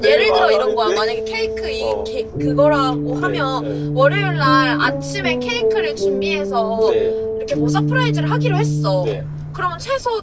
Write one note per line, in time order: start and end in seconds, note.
0.00 2.31 A3
2.35 4.42 D3
4.42 4.81 D4
4.84 5.22 C#4
5.22 5.58 B3
5.58 5.97 A3
5.98 6.75 G3
6.75 7.52 A3
7.52 9.06 D3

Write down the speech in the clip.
네, 예를 들어 이런 거야. 네. 만약에 케이크 이 어. 게- 그거라고 하면 네, 월요일 날 아침에 케이크를 준비해서 네, 이렇게 뭐 surprise를 하기로 했어. 네, 그러면 최소